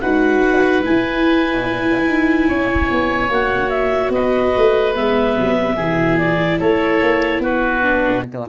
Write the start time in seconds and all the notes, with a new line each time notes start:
0.00 D#4 F#4 B4 F#5
0.82 E4 G#5
2.07 D#4
2.48 C#4 C#5
2.91 B3
3.29 A#3 F#4 F#5
3.69 E5
4.09 B3 B4 D#5
4.57 A3
4.95 G#3 B3 E5
5.38 F#3
5.76 E3 E4 G#4
6.18 D5
6.59 A3 A4 C#5
7.01 A#3
7.39 B3 F#4 B4
7.82 D4